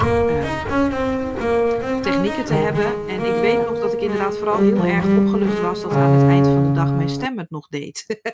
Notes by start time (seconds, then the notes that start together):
0.00 A#3
0.43 D#4
0.69 C#4
0.91 C4
1.40 A#3
1.81 C4
2.04 C#4
2.26 D#4
2.50 D#3
2.73 G#3
3.18 A#3
4.07 G#3
4.55 G3
4.76 F3
5.00 G3
5.47 G#3
5.92 C#3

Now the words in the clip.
um, technieken te hebben. En ik weet Ja. nog dat ik inderdaad vooral heel erg opgelucht was dat aan het eind van de dag mijn stem het nog deed.